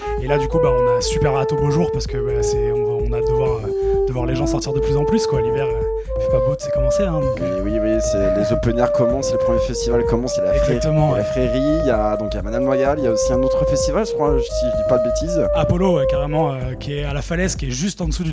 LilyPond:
\new Staff \with { instrumentName = "horn" } { \time 4/4 \tempo 4 = 116 gis'8 a'8 b'4 a'2 | gis'2 a'4 g'4 | e'4 a'2~ a'8. c''16~ | c''8. d''4 c''8 d''8 dis''4~ dis''16~ |
dis''8. d''4 c''4 ais'4 d''16~ | d''8. dis''2.~ dis''16 | cis''4 c''2 ais'4 | dis''4. d''4 c''4 b'8 | }